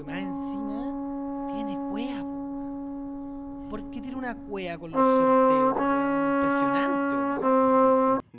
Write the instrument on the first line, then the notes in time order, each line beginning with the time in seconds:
trombone
0.00 C#4
4.92 C4
5.78 C#4
7.40 C4